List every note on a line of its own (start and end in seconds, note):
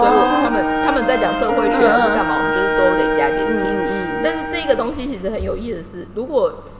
0.00 0.24 C4
0.00 1.46 D#4
0.00 0.51 C5
0.00 0.49 G#5
0.28 0.52 D4
0.50 1.00 D#4
0.50 0.99 A#4
0.50 0.98 G5
0.98 1.45 G#3
0.98 1.47 C5
0.98 1.95 F5
1.45 1.94 A#3
1.45 1.95 D4
1.45 4.86 A#4
1.96 4.87 D#3
1.96 4.86 D#4
1.96 4.86 G5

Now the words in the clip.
所以我他们他们在讲社会学嗯嗯。还是干嘛，我们就是都得加点听。嗯嗯。但是这个东西其实很有意思的是，如果